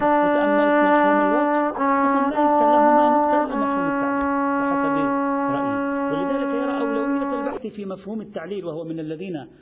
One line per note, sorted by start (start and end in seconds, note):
0.00 1.74 D4
1.77 2.33 C#4
2.33 3.48 D4
3.48 7.56 C#4